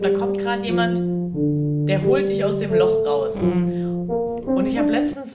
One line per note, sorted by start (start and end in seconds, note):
0.00 0.68 G3
0.68 1.33 F3
1.33 2.01 D3
2.02 2.69 G3
2.69 3.37 A3
3.40 4.08 F3
4.08 4.43 A#3
4.46 4.75 C4
4.75 5.10 D4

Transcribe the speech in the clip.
da kommt gerade jemand, der holt dich aus dem Loch raus. Und ich habe letztens